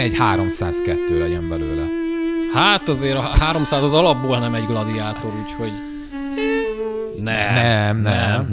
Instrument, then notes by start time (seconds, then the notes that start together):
viola
0.00 E4
0.58 F4
1.40 E4
2.79 D4
6.10 C#4
6.63 A3